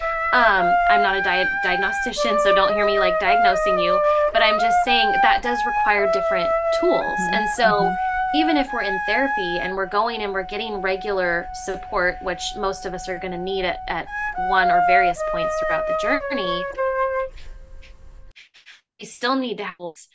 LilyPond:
\new Staff \with { instrumentName = "flute" } { \time 4/4 \tempo 4 = 111 e''4 f''4 g''2 | d''4 dis''4 f''8 dis''8 d''4 | dis''8 f''8 g''4 gis''4 e''4~ | e''4 gis''4 fis''2 |
gis''2 fis''2~ | fis''1~ | fis''2 gis''8 fis''8 f''4 | dis''2 cis''4 c''4 | }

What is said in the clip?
Um, I'm not a di- diagnostician, so don't hear me like diagnosing you, but I'm just saying that does require different tools, mm-hmm. and so. Mm-hmm even if we're in therapy and we're going and we're getting regular support, which most of us are going to need at, at one or various points throughout the journey, we still need to have